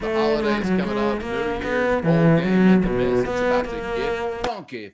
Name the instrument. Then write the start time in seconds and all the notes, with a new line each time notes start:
cello
0.01 A3
0.41 G#3
0.62 F#3
0.83 G#3
1.20 A#3
1.62 B3
2.03 E3
2.43 F#3
2.85 B2
3.25 B3
3.64 A#3